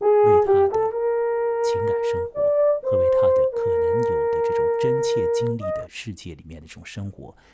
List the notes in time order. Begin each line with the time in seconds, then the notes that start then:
0.01 G#4
0.46 G4
0.71 A4
0.92 A#4
2.34 D5
2.83 C5
3.52 A#4
5.60 D#5